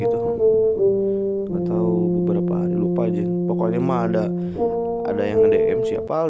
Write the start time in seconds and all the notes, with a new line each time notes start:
0.00 A#3
0.38 A3
0.77 G3
1.49 F3
4.57 A#3
5.32 A3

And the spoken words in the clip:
gitu atau beberapa hari lupa aja pokoknya mah ada ada yang nge DM siapa